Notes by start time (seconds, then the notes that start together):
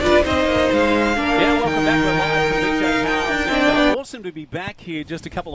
0.00 D4 F4 B4 D5
0.22 C4 D#4 C5 D#5
0.44 A#3
0.72 G#3 F5
1.16 A#3 D4 A#4
1.63 D#3 D#4 G5
2.57 D#4
2.82 F5
3.06 G5
3.28 D4
3.48 C4 D4 D5
3.75 B3